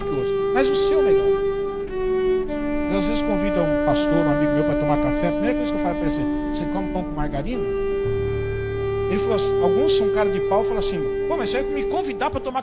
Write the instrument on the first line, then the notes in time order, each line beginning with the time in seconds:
viola
0.00 G4
1.89 F#4
2.46 D4
7.51 G4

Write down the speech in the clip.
que o outro, mas o seu melhor. Eu às vezes convido um pastor, um amigo meu para tomar café. A primeira coisa que eu falo para ele é assim: você come pão com margarina? Ele falou assim, alguns são cara de pau, falam assim, pô, mas você vai me convidar para tomar